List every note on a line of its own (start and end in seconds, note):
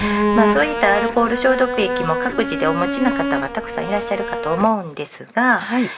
0.00 0.57 G#3
0.57 1.13 A#3
1.13 2.29 B3
2.31 3.44 C#4
3.44 4.59 A#3